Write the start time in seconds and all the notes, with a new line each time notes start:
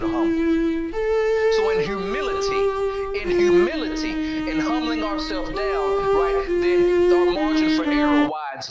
0.01 E4
0.92 A4
1.85 G4
3.23 F4
3.70 D#4
5.53 G4
6.47 F4
7.36 D#4
7.84 D4